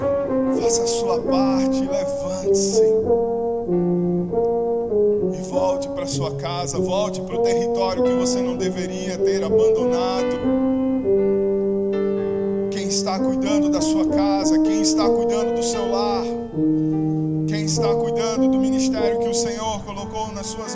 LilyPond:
\new Staff \with { instrumentName = "tuba" } { \time 4/4 \tempo 4 = 98 cis'8 c'8 ais4 c'4 cis'4 | g8 a8 ais4 f4 ais4 | gis8 fis8 cis'4 cis4 fis4 | ais4 b4 fis4 g8 a8 |
b4 c'4 g2~ | g4. c'8 d'8 dis'8 d'8 dis'8~ | dis'8 ais2~ ais8 dis4~ | dis4 ais4 c'4 ais4 | }